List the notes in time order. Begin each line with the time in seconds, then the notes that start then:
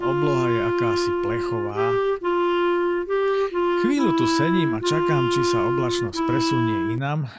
0.00 F4
1.74 G4
2.21 F4
3.06 G4
3.50 F4
3.95 E4
4.79 F4
6.13 E4